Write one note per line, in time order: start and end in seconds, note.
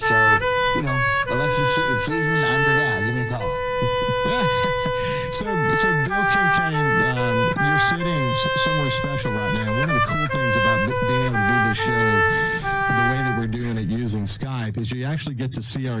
0.01 0.40 A4
0.40 0.82 B4
0.86 1.26 C#5
1.26 2.09 B4
2.09 3.35 A4
3.39 5.45 B4
5.45 6.08 A4
6.09 6.72 G4
6.72 7.14 A4
7.15 7.56 B4
7.56 7.98 G4
7.98 9.23 C5
9.23 9.65 B4
9.65 9.86 C5
9.87 10.07 D5
10.07 10.28 E5
10.29 10.89 C5
10.89 11.31 B4
11.32 11.74 G4
11.77 12.61 A4
12.62 13.46 G4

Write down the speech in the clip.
So you know, election season, I'm your guy. Give me a call. so, so Bill Kinkade, um, you're sitting somewhere special right now. One of the cool things about b- being able to do this show, the way that we're doing it using Skype, is you actually get to see our